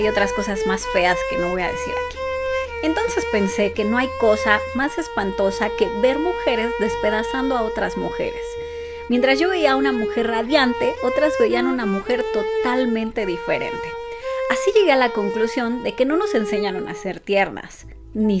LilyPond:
\new Staff \with { instrumentName = "violin" } { \time 4/4 \tempo 4 = 112 b'4 a'8 b'8 c''4 b'4 | c''4 ais'2 c''4~ | c''4 ais'2.~ | ais'1~ |
ais'4 gis'2~ gis'8 ais'8~ | ais'8 c''4 f'8 g'8 a'4.~ | a'8 ais'2 c''4 ais'8~ | ais'2 gis'2 | }